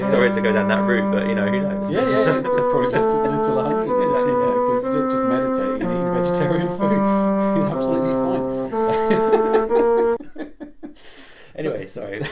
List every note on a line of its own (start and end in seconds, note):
0.00 1.94 G3
1.94 2.42 C4
2.42 2.91 B3
2.92 3.86 A3
3.86 4.81 B3
4.81 5.78 C4
5.82 6.77 F3
6.77 7.71 G3
7.71 8.68 C3
8.71 9.67 A3
9.68 10.16 A#3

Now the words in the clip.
sorry to go down that route, but you know who knows? yeah, yeah, yeah, pr- probably lived lived till hundred, Exactly, you yeah. know, because just meditating and eating vegetarian food is absolutely fine. Anyway, sorry.